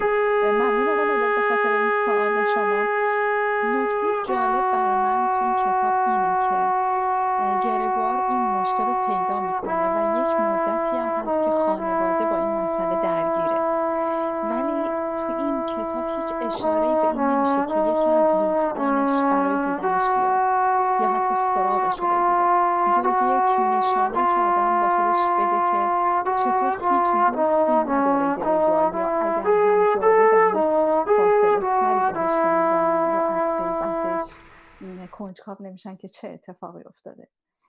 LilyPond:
\new Staff \with { instrumentName = "trombone" } { \time 4/4 \tempo 4 = 56 gis'1 | fis'1~ | fis'4 e'4. dis'8 e'4~ | e'2.~ e'8 dis'8 |
cis'8 dis'4 cis'4 fis'4.~ | fis'8 f'4 fis'4 f'4.~ | f'8 fis'8 f'8 dis'8 cis'8 dis'8 e'8 gis'8 | a'8 dis'8 gis'8 fis'8 e'2 | }